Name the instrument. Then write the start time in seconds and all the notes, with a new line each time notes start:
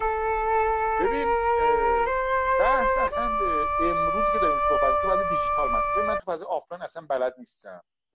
flute
0.00 A4
1.03 A#4
2.05 C5
3.10 D5